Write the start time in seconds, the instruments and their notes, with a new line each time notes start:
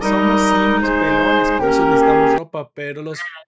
0.00 bassoon G3, clarinet D#4, flute A#4, oboe D#5
0.81 bassoon G#3, flute G#4, oboe C5
1.60 bassoon A#3, clarinet C#4, flute G4, oboe A#4
2.00 oboe G#4